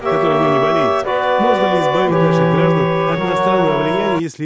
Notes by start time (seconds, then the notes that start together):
0.00 A#3 G4 C#5 E5
1.03 B3 F#4 B4 D5
2.09 E3 G4 C#5
3.15 F#3 F#4 A#4
3.67 E4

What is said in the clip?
которой вы не болеете. Можно ли избавить наших граждан от иностранного влияния, если